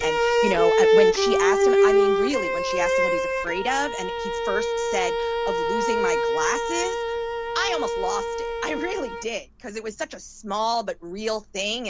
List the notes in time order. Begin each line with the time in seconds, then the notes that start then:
0.00 A#4
0.57 A4
1.15 G4
2.31 C5
3.47 A#4